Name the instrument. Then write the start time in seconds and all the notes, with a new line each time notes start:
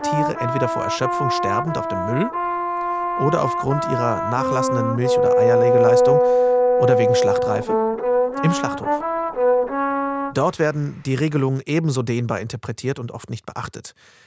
trombone
0.00 D4
0.35 E4
1.01 F4
1.66 E4
2.32 F4
3.69 E4
4.35 C4
4.98 B3
7.65 A3
7.99 B3
8.32 C#4
8.84 D4
8.99 E4
9.33 B3
9.67 C#4